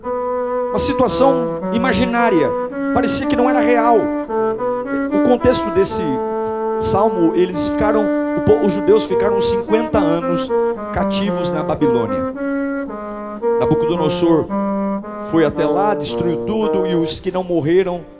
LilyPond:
\new Staff \with { instrumentName = "bassoon" } { \time 4/4 \tempo 4 = 112 b2 e4 fis4 | b4 cis'4 d'2 | a8 b8 cis'8 d'8 e'4 a4~ | a2 d'2~ |
d'4 ais4 dis'8 d'8 c'8 ais8 | gis8 g8 f4 ais8 c'8 cis'4 | gis4 ais4 f4 g4 | gis4 d4 ais,4 dis4 | }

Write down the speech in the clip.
uma situação imaginária, parecia que não era real. O contexto desse salmo, eles ficaram, os judeus ficaram 50 anos cativos na Babilônia. Nabucodonosor foi até lá, destruiu tudo, e os que não morreram